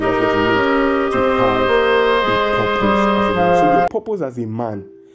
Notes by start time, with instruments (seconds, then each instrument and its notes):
0.00 bassoon D#4, clarinet G4, oboe A#4, flute D#5
0.54 bassoon C#4
1.11 bassoon C4, oboe C5
1.67 bassoon A#3
2.20 bassoon G#3, clarinet G#4
2.79 bassoon G3
3.33 bassoon F3, flute F5